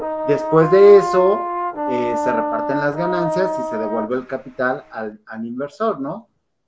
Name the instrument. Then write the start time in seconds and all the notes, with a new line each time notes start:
trombone
0.00 D#4
0.59 F4
1.74 D4
2.93 D#4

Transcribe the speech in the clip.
Después de eso, eh, se reparten las ganancias y se devuelve el capital al, inversor, ¿no?